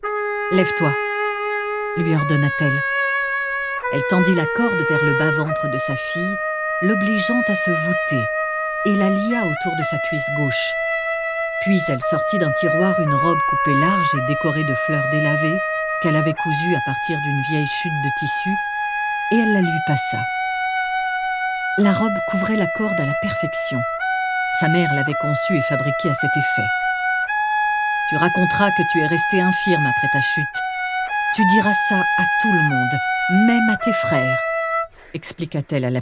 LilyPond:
\new Staff \with { instrumentName = "trumpet" } { \time 4/4 \tempo 4 = 55 gis'2 cis''4. b'8 | ais'4 dis''2.~ | dis''8 e''16 fis''16 e''2 dis''4 | cis''4 dis''2 gis''4~ |
gis''2 fis''2 | e''2 fis''4 e''4 | fis''4 gis''2. | fis''8 gis''16 a''16 gis''4 fis''4 e''4 | }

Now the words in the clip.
Lève-toi, lui ordonna-t-elle. Elle tendit la corde vers le bas-ventre de sa fille, l'obligeant à se voûter, et la lia autour de sa cuisse gauche, puis elle sortit d'un tiroir une robe coupée large et décorée de fleurs délavées, qu'elle avait cousue à partir d'une vieille chute de tissu, et elle la lui passa. La robe couvrait la corde à la perfection. Sa mère l'avait conçue et fabriquée à cet effet. Tu raconteras que tu es resté infirme après ta chute. Tu diras ça à tout le monde, même à tes frères, expliqua-t-elle à la